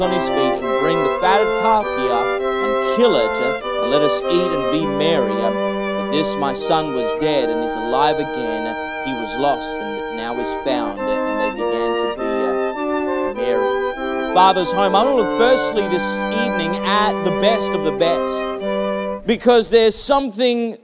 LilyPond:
<<
  \new Staff \with { instrumentName = "violin" } { \time 4/4 \tempo 4 = 100 c''8 d''8 e''4 f''4 g''8 f''8 | e''4 f''4 d''4 dis''4 | d''2. dis''4 | g''1~ |
g''2~ g''16 a''4 ais''8.~ | ais''16 a''2 g''4.~ g''16~ | g''4~ g''16 fis''4 g''4.~ g''16 | d''2 dis''4 d''4 | }
  \new Staff \with { instrumentName = "saxophone" } { \time 4/4 g'4 c''2 d''4 | c''2 d''4 c''4 | b'2. ais'4~ | ais'1~ |
ais'2~ ais'16 c''4 d''8.~ | d''16 dis''4 d''8 c''8 b'4 g'8 a'16~ | a'16 b'4 c''4 b'4.~ b'16~ | b'2 c''4 b'4 | }
  \new Staff \with { instrumentName = "horn" } { \time 4/4 e'8 f'8 g'4 a'4 g'4~ | g'4 a'4 g'2~ | g'1 | dis'1~ |
dis'4~ dis'16 g'8 f'8 dis'4 f'8.~ | f'16 g'4 fis'4 g'4 e'8.~ | e'16 d'2.~ d'8. | g'1 | }
  \new Staff \with { instrumentName = "bassoon" } { \time 4/4 c4 c'8 b8 a4 b4 | c'4 a4 b4 c'4 | g2. dis4~ | dis1~ |
dis4~ dis16 dis'8 d'8 c'4 ais8.~ | ais16 c'4 d'4 b4 c'8.~ | c'16 b8 a8 d4 g4.~ g16~ | g2 c'4 g4 | }
>>